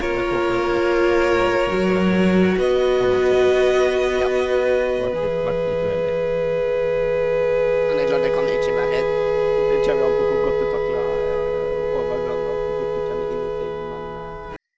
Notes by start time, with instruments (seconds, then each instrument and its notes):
0.00 cello A#3, viola F4, violin A#4 C#5
1.68 cello F#3, viola F#4
2.57 cello B3, violin B4 D#5
5.13 cello E3, viola G#4, violin E5